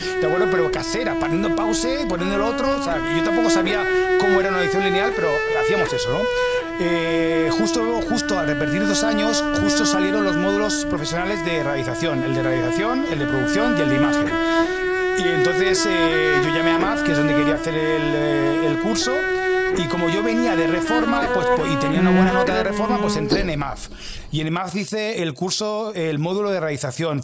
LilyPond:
\new Staff \with { instrumentName = "cello" } { \time 4/4 \tempo 4 = 82 fis'4 e'2 cis'4 | e'4 fis'4 g'4 a'4 | b'4 e'2 d'4~ | d'2. e'4~ |
e'2 d'4. e'8 | fis'4. e'8 fis'8 e'8 d'4 | e'2 fis'4 e'4~ | e'8 dis'16 cis'16 b8 cis'8 fis8 b16 a16 gis4 | }